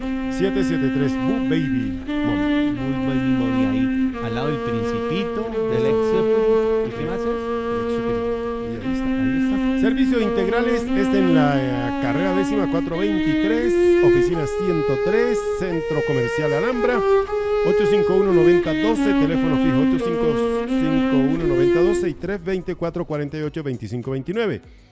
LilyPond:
\new Staff \with { instrumentName = "viola" } { \time 4/4 \tempo 4 = 87 c'2. d'4 | c'2 ais2 | a2 ais2~ | ais8. c'2 ais4 c'16~ |
c'8. cis'2 dis'4 f'16~ | f'8. gis'2 ais'4~ ais'16~ | ais'16 gis'16 g'8 gis'4. f'8 dis'8 cis'8 | c'4 ais4 c'4 f'4 | }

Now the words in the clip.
773. Bu Baby Mommy. Muy mi móvil ahí. Al lado del Principito, del Exacto. ex ¿Y Sí. qué más es? El ex superi. Y ahí está. Ahí está. Servicios integrales es en la eh, carrera décima 423, oficina 103, Centro Comercial Alhambra, 851-9012, teléfono fijo 851-9012 y 324-48-2529.